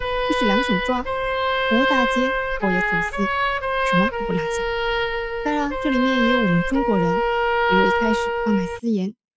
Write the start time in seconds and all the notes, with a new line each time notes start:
0.00 B4
1.05 C5
2.60 G#4
3.12 C#5
3.61 C5
4.11 A#4
5.70 C5
6.74 A#4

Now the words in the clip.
就是两手抓，倭打劫，倭也走私，什么都不落下。当然，这里面也有我们中国人，比如一开始贩卖私盐，